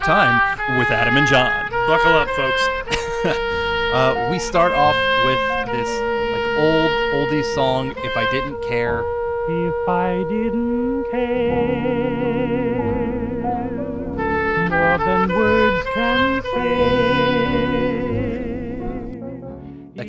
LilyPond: \new Staff \with { instrumentName = "oboe" } { \time 4/4 \tempo 4 = 106 g'4 gis'2 ais'4 | c''4 ais'2. | c''2 ais'2~ | ais'2 c''4 ais'4~ |
ais'1~ | ais'1~ | ais'4 a'4 g'8 a'8 b'4 | c''4 b'2. | }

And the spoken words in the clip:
time with Adam and John. Buckle up, folks. Uh, we start off with this like old oldies song. If I didn't care, If I didn't care more than words can say. That